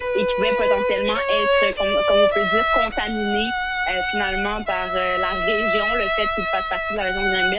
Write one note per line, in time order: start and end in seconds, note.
0.00 1.14 B4
1.14 1.72 C#5
1.76 2.31 D5
2.31 2.90 E5
2.91 4.66 F#5
4.66 6.99 E5
6.99 7.57 F#5